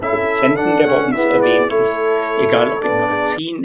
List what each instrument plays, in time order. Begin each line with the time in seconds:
0.00 tuba C#4, trombone E4, horn A4, trumpet E5
0.55 trombone D4, tuba D4, trumpet F#5
0.85 trombone C#4
1.12 trombone B3, tuba E4, horn G#4, trumpet E5
1.41 trumpet D5
1.69 tuba A3, trombone E4, horn A4, trumpet C#5
2.81 tuba B3, trombone D4, trumpet D5
3.10 horn G#4